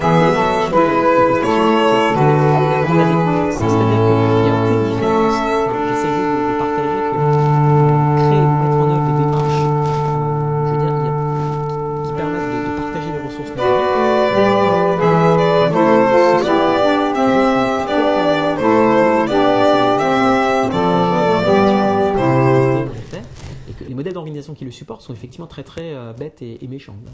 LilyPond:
<<
  \new Staff \with { instrumentName = "violin" } { \time 4/4 \tempo 4 = 84 e''4 b'4 cis''4 b'4~ | b'4 a'2 e''4 | fis''1~ | fis''1~ |
fis''2. d''4~ | d''4 e''8 d''8 c''4 d''4 | e''4 d''4 c''4 d''4 | e''4 d''2 c''4 | }
  \new Staff \with { instrumentName = "saxophone" } { \time 4/4 gis'8 a'8 b'4 a'2 | gis'4 e'2 a'4~ | a'1~ | a'1~ |
a'2. b'4~ | b'2 a'4 g'4~ | g'2 a'4 g'4~ | g'4 a'4 g'2 | }
  \new Staff \with { instrumentName = "saxophone" } { \time 4/4 b4 e'2 fis'4 | e'8 d'8 cis'2. | d'1~ | d'1~ |
d'2. fis'4 | g'4 gis'4 e'8 f'8 e'8 d'8 | c'4 d'4 e'4 d'4 | c'4. b16 a16 b4 e'4 | }
  \new Staff \with { instrumentName = "double bass" } { \time 4/4 e8 fis8 gis4 a4 d4 | e4 a,2 a4 | d'2 d2~ | d1~ |
d4 d'2 b8 a8 | g8 f8 e4 a4 b4 | c'4 b4 a4 b4 | c'4 f4 g4 c4 | }
>>